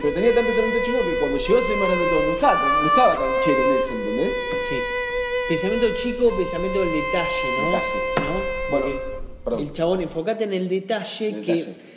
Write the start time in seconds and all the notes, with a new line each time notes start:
0.00 B4
1.45 C5
2.42 D5
3.16 C5
3.86 B4
6.29 C5